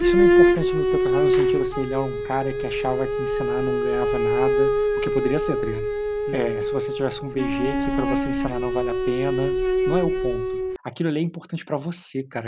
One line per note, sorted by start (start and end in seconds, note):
0.00 0.57 F4
0.57 1.70 F#4
1.71 7.36 G#4
7.36 8.49 C#4
8.51 10.76 F#4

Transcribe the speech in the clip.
isso não é importante no teu personagem no sentido assim, ele era um cara que achava que ensinar não ganhava nada, porque poderia ser, tá ligado? É, Uhum. se você tivesse um BG que pra você ensinar não vale a pena, não é o ponto. Aquilo ali é importante pra você, cara.